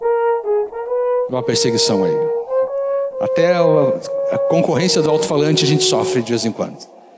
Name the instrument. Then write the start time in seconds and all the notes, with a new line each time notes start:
horn
0.01 A#4
0.44 G#4
0.71 A#4
0.86 B4
1.36 A#4
2.47 C5
2.66 C#5
3.11 C5
4.01 C#5
4.69 B4
4.86 A#4
5.33 F#4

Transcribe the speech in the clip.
Uma perseguição aí. Até a concorrência do alto-falante a gente sofre de vez em quando.